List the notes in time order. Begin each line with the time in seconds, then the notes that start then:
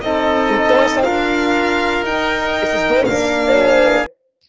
0.00 C4 D#4 A4 D#5
1.02 D4 F4 A#4 F5
2.01 D#4 G5
3.04 A#3 D4 F5
3.58 G#4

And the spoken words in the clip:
Então essa, esses dois é,